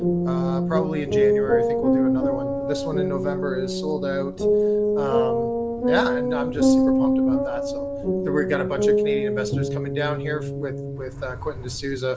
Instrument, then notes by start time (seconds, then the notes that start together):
tuba
0.00 F3
0.72 F#3
1.09 G#3
1.48 A#3
1.82 C4
2.20 C#4
2.92 F#3
4.39 G#3
5.10 A#3
5.81 B3
6.59 C4
7.31 C#4
8.03 F#3
8.76 G#3
9.51 C#3